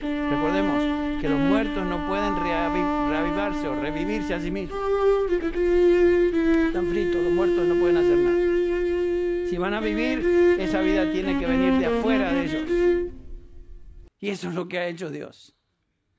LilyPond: \new Staff \with { instrumentName = "viola" } { \time 4/4 \tempo 4 = 147 d'2. cis'4 | d'1~ | d'2.~ d'8 g'8~ | g'4 f'16 e'16 f'2 e'8~ |
e'8 f'2.~ f'8~ | f'1 | dis'4 f'4 dis'4. cis'8 | c'4 ais8 c'8 cis'8 dis'8 f'4 | }